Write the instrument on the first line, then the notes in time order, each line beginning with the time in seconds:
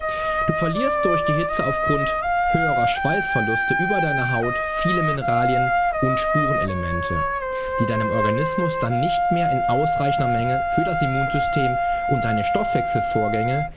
flute
0.00 D#5
0.74 D5
1.47 D#5
2.22 F5
2.94 G5
4.42 D#5
5.21 F5
5.92 D#5
6.67 C#5
7.40 C5
8.89 F5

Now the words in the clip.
Du verlierst durch die Hitze aufgrund höherer Schweißverluste über deine Haut viele Mineralien und Spurenelemente, die deinem Organismus dann nicht mehr in ausreichender Menge für das Immunsystem und deine Stoffwechselvorgänge